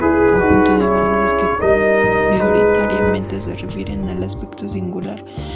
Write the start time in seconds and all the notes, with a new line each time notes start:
0.00 E4 G#4 B4
0.38 D#4 F#4
0.77 C#4 E4 C#5
1.59 G3 D#4 A#4 D#5
2.38 G#3 G#4 B4